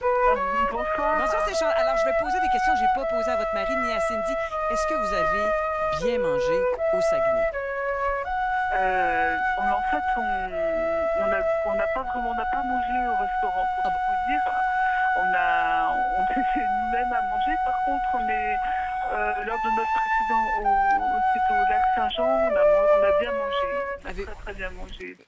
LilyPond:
\new Staff \with { instrumentName = "flute" } { \time 4/4 \tempo 4 = 80 b'8 cis''8 dis''4 e''4 fis''4 | e''2 dis''2 | b'4 e''4 cis''4 fis''4~ | fis''2 e''2 |
fis''1~ | fis''1~ | fis''2 a''4. g''8 | fis''4. e''8 d''4 cis''4 | }